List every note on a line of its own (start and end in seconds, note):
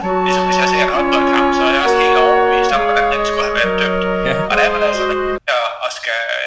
0.00 0.91 F#3
0.00 0.93 F#4
0.00 4.49 C#5
0.00 0.90 A5
0.92 1.82 C#4
0.92 1.82 F4
0.92 1.80 G#5
1.80 2.71 A#3
1.80 2.72 F#4
1.80 2.69 F#5
2.69 3.60 G#3
2.69 3.59 G#4
2.69 3.14 F5
3.15 5.38 D#5
3.59 4.49 F#3
3.59 4.49 A#4
4.49 5.38 G#3
4.49 4.93 G#4
4.49 5.38 C5
4.93 5.38 F#4